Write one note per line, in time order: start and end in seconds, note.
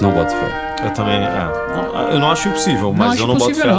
0.00 0.49 D4
0.00 0.24 G4
0.00 0.94 A#4
0.00 0.49 F5
0.29 0.50 F4
0.49 0.74 D#4
0.49 0.99 D#4
0.49 0.96 G5
0.75 0.96 D4
0.95 1.19 A3
0.95 1.44 C4
0.95 1.19 C5
0.95 1.44 F5
1.19 1.43 F3
1.19 1.42 A4
1.42 1.67 A#3
1.42 2.39 A#3
1.42 1.89 F4
1.42 1.67 D5
1.67 1.90 C4
1.67 1.90 D#5
1.91 2.37 D4
1.91 2.85 A#4
1.91 2.37 F5
2.37 2.85 D#3
2.37 2.61 D#4
2.37 2.84 G5
2.63 2.85 D4